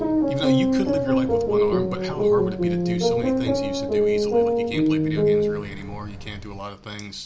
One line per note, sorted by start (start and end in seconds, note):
0.00 0.21 D#4
0.21 0.42 C#4
0.42 0.85 C4
0.85 1.06 C#4
1.06 1.28 C4
1.28 1.47 A#3
1.47 1.68 G#3
1.71 2.14 F#3
2.18 2.37 G#3
2.37 2.58 F#3
2.58 3.00 F3
3.00 3.22 A#3
3.22 3.44 C4
3.46 3.89 C#4
3.89 4.31 G#3
4.31 4.73 A#3
4.73 5.16 D#3
5.16 5.59 G#3